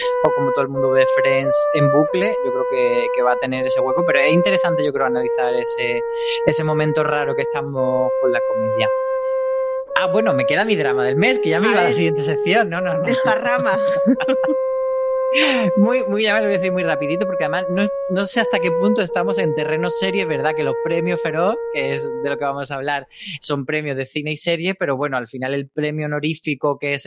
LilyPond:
\new Staff \with { instrumentName = "horn" } { \time 4/4 \tempo 4 = 85 b'4 c''4 d''4 b'4~ | b'4 c''2 ais'4~ | ais'2. c''4~ | c''2 cis''4 gis'4~ |
gis'2 cis''8 c''8 cis''4 | c''2. cis''4~ | cis''2 b'4 ais'4~ | ais'1 | }